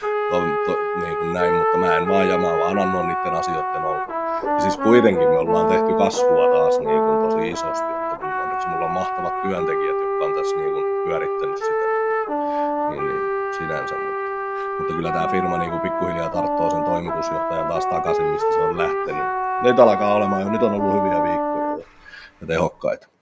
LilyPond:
\new Staff \with { instrumentName = "trombone" } { \time 4/4 \tempo 4 = 88 gis'2 a'4 gis'4 | fis'2 e'8 d'8 cis'8 b8 | a4 b4 a4 e'4 | fis'2 g'2~ |
g'4 a'4 d'4 g'4~ | g'2 fis'4 e'4 | d'4 e'4 fis'8 gis'8 a'8 g'8 | fis'2 e'8 d'4. | }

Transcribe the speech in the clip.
to, to, niin kuin näin, mutta mä en vaan jamaa, vaan annan niiden asioiden olla. Ja siis kuitenkin me ollaan tehty kasvua taas niin kuin tosi isosti, että onneksi mulla on mahtavat työntekijät, jotka on tässä niin kuin pyörittänyt sitä niin, niin, niin, niin sinänsä, mutta mutta kyllä tämä firma niin kuin pikkuhiljaa tarttoo sen toimitusjohtajan taas takaisin, mistä se on lähtenyt nyt alkaa olemaan jo, nyt on ollut hyviä viikkoja jo ja tehokkaita.